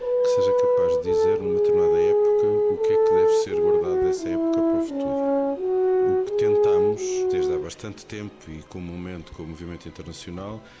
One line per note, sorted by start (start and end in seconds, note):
0.00 1.04 B4
1.04 1.39 A4
1.39 2.77 G#4
2.77 3.46 A4
3.48 3.82 G#4
3.82 4.17 F#4
4.18 4.88 E4
4.88 5.57 C#4
5.57 6.26 F#4
6.26 6.96 G#4
6.96 7.66 F#4